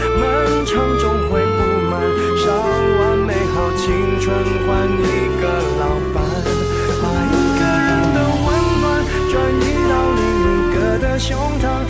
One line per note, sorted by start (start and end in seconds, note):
0.00 0.65 A4
0.65 1.30 G#4
1.30 1.96 A4
1.97 2.62 G#4
2.62 3.28 G4
3.29 6.42 F#4
6.42 7.08 G#4
7.11 8.42 C#4
8.43 9.08 F4
9.08 9.72 F#4
9.72 11.02 F4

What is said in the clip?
漫长终会不满，烧完美好青春换一个老伴，把一个人的温暖转移到另一个的胸膛，